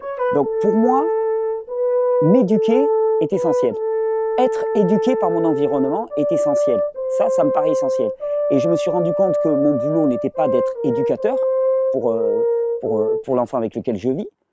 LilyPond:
\new Staff \with { instrumentName = "horn" } { \time 4/4 \tempo 4 = 145 cis''8 b'8 a'2. | b'2 a'2 | b'4 a'2.~ | a'2~ a'8. d''4~ d''16~ |
d''8. c''2. d''16~ | d''1~ | d''4 c''4 ais'4 c''4~ | c''4 ais'2 a'4 | }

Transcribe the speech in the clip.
Donc pour moi, m'éduquer est essentiel. Être éduqué par mon environnement est essentiel. Ça, ça me paraît essentiel. Et je me suis rendu compte que mon boulot n'était pas d'être éducateur pour, euh, euh, pour l'enfant avec lequel je vis,